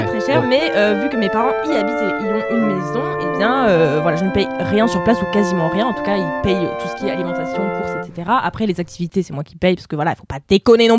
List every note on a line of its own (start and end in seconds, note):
0.00 0.55 F4
0.00 0.55 A4
0.00 0.30 C5
0.00 0.58 A5
0.30 0.58 B4
0.56 0.83 E4
0.56 1.11 A#4
0.56 0.86 C#5
0.56 1.11 G5
0.85 1.11 D4
0.85 1.13 D5
1.11 1.39 C#4
1.11 2.47 A4
1.11 1.66 E5
1.11 1.38 A5
1.39 1.66 A3
1.39 1.66 G5
1.66 2.21 D4
1.66 2.21 D5
1.66 2.22 F5
2.21 2.58 A3
2.21 2.76 C#5
2.21 2.76 E5
2.49 2.60 G4
2.58 3.13 D3
2.58 4.23 F4
2.77 3.73 A4
2.77 3.72 D5
3.18 3.30 D4
3.30 3.70 C4
3.70 4.25 B3
3.70 4.27 D5
3.70 4.81 G5
4.23 4.80 C4
4.23 4.78 E4
4.23 5.90 C5
4.81 5.35 F3
4.81 6.99 F4
4.81 6.44 A5
5.37 5.62 F4
5.62 5.90 E4
5.93 6.15 D4
5.93 7.01 D5
6.15 6.42 C4
6.44 6.99 A#3
6.44 7.26 G5
6.99 7.53 C4
6.99 7.52 E4
6.99 8.10 C5
7.26 8.08 F5
7.52 8.08 F3
7.52 8.07 A4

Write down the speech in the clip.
c'est très cher, Bon. mais euh, vu que mes parents y habitent et y ont une maison, eh bien, euh, voilà, je ne paye rien sur place ou quasiment rien. En tout cas, ils payent tout ce qui est alimentation, courses, etc. Après, les activités, c'est moi qui paye parce que voilà, il faut pas déconner non